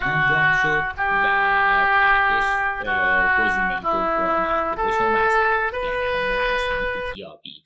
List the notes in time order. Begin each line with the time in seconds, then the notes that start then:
0.00 F#4
0.97 G4
2.85 F#4
3.83 E4
4.77 A4
5.72 B4